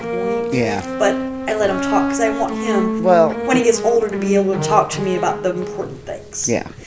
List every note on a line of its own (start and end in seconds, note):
0.00 0.79 A#3
0.79 1.62 C4
1.66 2.48 C#4
2.48 3.31 A3
3.31 3.72 A#3
3.72 4.13 G#3
4.13 4.55 G3
4.56 4.97 D#3
4.97 5.80 G#3